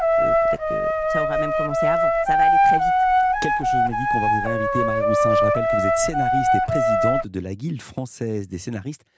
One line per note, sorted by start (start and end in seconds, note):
0.00 0.56 E5
0.58 1.69 D#5
1.69 2.24 E5
2.25 2.78 G5
2.78 3.32 F#5
3.32 3.60 G#5
3.60 3.88 F#5
3.91 4.45 G#5
4.45 5.00 C#5
5.00 5.54 D5
5.54 6.09 E5
6.11 6.66 F#5
6.67 7.23 E5